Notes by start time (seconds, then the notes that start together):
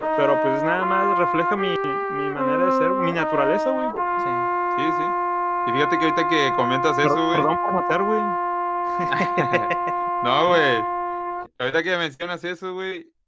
0.01 D#4
0.79 F4
1.57 G4
2.36 C4
3.16 D#4
3.97 F4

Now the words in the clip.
Pero pues nada más refleja mi, mi manera de ser, mi naturaleza, güey. Sí. Sí, sí. Y fíjate que ahorita que comentas eso, güey. Perdón por nacer, güey. no, güey. Ahorita que mencionas eso, güey,